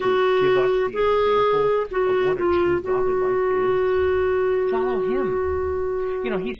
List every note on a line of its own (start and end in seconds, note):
0.00 0.90 F#4
0.92 1.86 G#4
1.90 2.36 F#4
2.36 2.81 F4
2.81 6.55 F#4